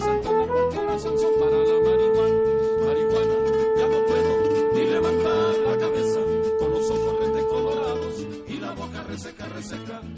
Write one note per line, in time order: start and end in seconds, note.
0.00 0.24 G#4
0.26 0.48 A4
0.48 0.73 B4
0.75 1.01 G#4
1.01 8.57 A4